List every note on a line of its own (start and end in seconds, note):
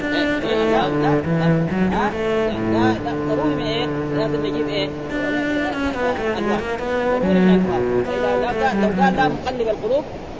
0.00 0.42 D4
0.42 0.81 A3
0.81 1.24 D3
1.25 1.67 E3
1.70 1.91 F#3
1.94 2.11 G#3
2.11 2.53 A3
2.53 2.95 A2
2.98 5.10 D3
5.10 5.73 D4
5.73 5.94 C#4
5.94 6.15 B3
6.17 6.38 A3
6.38 6.59 G#3
6.59 6.79 A#3
6.79 7.21 B3
7.21 7.64 F#3
7.64 8.05 B2
8.05 8.48 B3
8.50 8.71 A3
8.71 8.92 G3
8.92 9.14 F#3
9.15 9.37 D3